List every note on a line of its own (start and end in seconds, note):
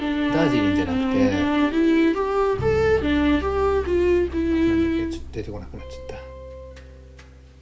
0.00 0.86 D4
0.86 1.29 C4
1.31 1.71 D4
1.71 2.14 E4
2.14 2.57 G4
2.61 3.01 A4
3.01 3.41 D4
3.41 3.84 G4
3.85 4.28 F4
4.32 5.18 E4